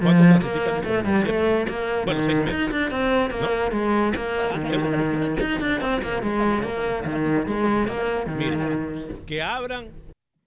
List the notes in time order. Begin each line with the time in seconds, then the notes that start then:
0.00 F3
0.41 A#3
0.84 A3
1.04 G3
1.25 A3
1.69 A#3
2.07 D#3
2.50 D#4
2.71 D4
2.91 C4
3.30 A#3
3.71 G#3
4.15 A#3
4.54 D#3
5.40 D#4
5.60 D4
5.80 C4
6.02 A#3
6.22 G#3
6.62 A#3
7.05 D#3
7.46 G#3
7.87 A#3
8.26 D#3